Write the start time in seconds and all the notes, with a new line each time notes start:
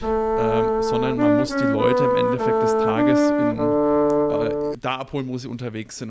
0.01 A3
1.16 D4
1.49 C#4
1.77 B3
2.37 A3
2.94 D4
3.56 D3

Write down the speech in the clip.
ähm, sondern man muss die Leute im Endeffekt des Tages in äh, da abholen, wo sie unterwegs sind.